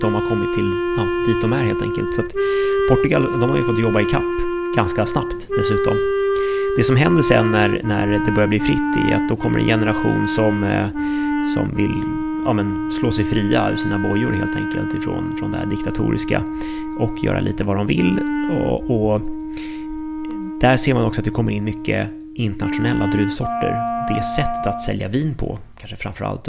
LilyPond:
\new Staff \with { instrumentName = "clarinet" } { \time 4/4 \tempo 4 = 77 f'2. g'4 | f'2. g'4~ | g'4 f'4 dis'4 d'4 | dis'2 d'4 dis'4~ |
dis'1~ | dis'2. d'4 | dis'1~ | dis'4 d'4 ais2 | }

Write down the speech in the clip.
de har kommit till ja, dit de är helt enkelt. Så att Portugal, de har ju fått jobba i kapp ganska snabbt dessutom. Det som händer sen när, när det börjar bli fritt är att då kommer en generation som, eh, som vill ja, men, slå sig fria ur sina bojor helt enkelt ifrån från det här diktatoriska och göra lite vad de vill. och, och där ser man också att det kommer in mycket internationella druvsorter och det sättet att sälja vin på, kanske framförallt